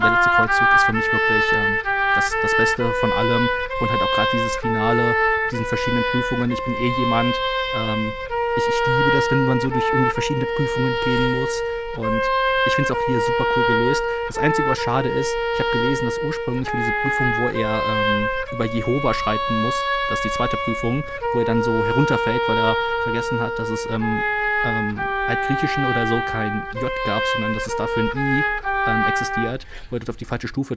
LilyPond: \new Staff \with { instrumentName = "oboe" } { \time 4/4 \tempo 4 = 65 f'8 g'8 a'4 g'8 a'8 b'4 | c''4 a'4 b'4 c''4~ | c''4 ais'4. a'8 ais'4~ | ais'4 c''4 ais'4. a'8 |
ais'2 gis'4 c''4 | cis''2. ais'4~ | ais'2 gis'4 g'4~ | g'4 c''4 ais'8 gis'8 g'4 | }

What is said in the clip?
der letzte Kreuzzug ist für mich wirklich ähm, das, das Beste von allem und halt auch gerade dieses Finale mit diesen verschiedenen Prüfungen. Ich bin eh jemand, ähm, ich, ich liebe das, wenn man so durch irgendwie verschiedene Prüfungen gehen muss und ich finde es auch hier super cool gelöst. Das Einzige, was schade ist, ich habe gelesen, dass ursprünglich für diese Prüfung, wo er ähm, über Jehova schreiten muss, das ist die zweite Prüfung, wo er dann so herunterfällt, weil er vergessen hat, dass es ähm, ähm, Altgriechischen oder so kein J gab, sondern dass es dafür ein I ähm, existiert, wo er dort auf die falsche Stufe